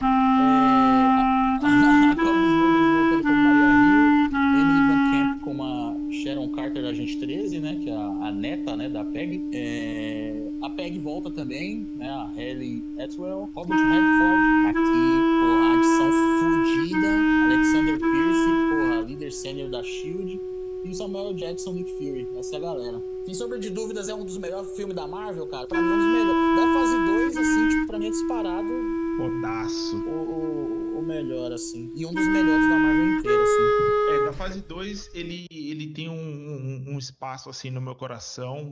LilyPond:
\new Staff \with { instrumentName = "clarinet" } { \time 4/4 \tempo 4 = 56 c'4. d'8 e'4 d'4 | cis'4 d'2.~ | d'1~ | d'8. dis'4 e'2 dis'16~ |
dis'8. e'4 fis'2~ fis'16~ | fis'1 | e'4. dis'8 e'2~ | e'2 dis'4 gis'4 | }